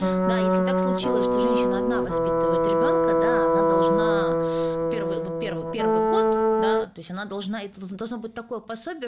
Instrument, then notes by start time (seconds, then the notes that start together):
bassoon
0.00 F#3
1.00 B2
2.07 E3
5.77 A3